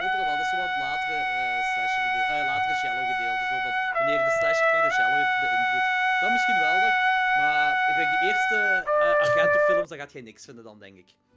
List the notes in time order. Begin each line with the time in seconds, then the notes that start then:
0.00 F#5
3.94 E5
4.90 F#5
8.86 D5